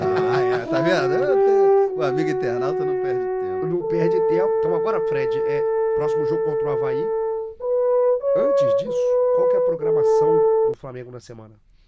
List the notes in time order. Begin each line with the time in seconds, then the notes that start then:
0.00 F#4
0.65 E4
0.95 F#4
1.25 G4
1.88 F#4
3.80 A4
7.60 B4
8.20 C#5
8.84 B4
9.79 A4